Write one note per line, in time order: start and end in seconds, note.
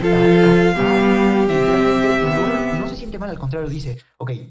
0.00 0.73 F3
0.00 0.75 F4
0.00 0.74 A4
0.00 1.48 F5
0.74 1.47 G3
0.74 1.48 B3
0.74 2.94 G4
1.47 2.93 C3
1.47 2.20 C4
1.47 2.94 E5
2.20 2.93 B3